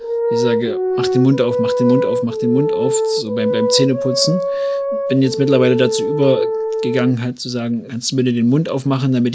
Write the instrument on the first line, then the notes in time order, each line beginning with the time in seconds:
horn
0.00 A#4
0.64 F#4
1.29 B4
2.28 A4
3.26 B4
3.90 C#5
5.22 A4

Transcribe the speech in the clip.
Ich sage, mach den Mund auf, mach den Mund auf, mach den Mund auf, so beim, beim Zähneputzen. Bin jetzt mittlerweile dazu übergegangen, halt zu sagen, kannst du bitte den Mund aufmachen, damit